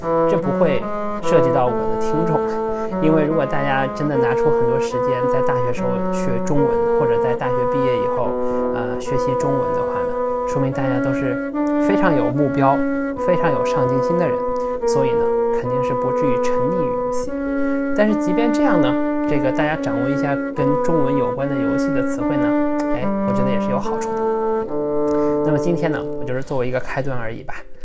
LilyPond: \new Staff \with { instrumentName = "bassoon" } { \time 4/4 \tempo 4 = 73 e8 fis8 gis8 e8 a4. fis8 | gis4 ais4 b4 fis4 | ais4 b4 b,4 b4~ | b4 cis'4 d'4 cis'4 |
b2 ais4 b4~ | b4 cis'4 d'2 | cis'4 b4 cis'4 d'4 | g4 a4 d2 | }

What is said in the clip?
这不会涉及到我的听众，因为如果大家真的拿出很多时间在大学时候学中文，或者在大学毕业以后啊学习中文的话呢，说明大家都是非常有目标、非常有上进心的人，所以呢肯定是不至于沉溺于游戏。但是即便这样呢？这个大家掌握一下跟中文有关的游戏的词汇呢，哎，我觉得也是有好处的。那么今天呢，我就是作为一个开端而已吧。